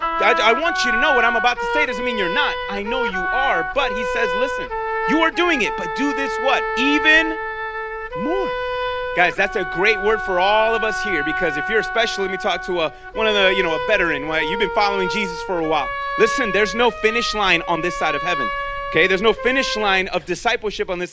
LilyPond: \new Staff \with { instrumentName = "oboe" } { \time 4/4 \tempo 4 = 96 e'4 fis'4. ais'8 b'4~ | b'8 ais'8 fis'4 b'4. a'8~ | a'8 gis'8 a'2.~ | a'4 b'2 fis'4~ |
fis'1~ | fis'4 b'2 ais'4~ | ais'4 cis''2 dis''4 | cis''2. c''4 | }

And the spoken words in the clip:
I, I want you to know what I'm about to say doesn't mean you're not. I know you are. But he says, listen, you are doing it, but do this what? Even more. Guys, that's a great word for all of us here because if you're special, let me talk to a, one of the, you know, a veteran. Well, you've been following Jesus for a while. Listen, there's no finish line on this side of heaven. Okay, there's no finish line of discipleship on this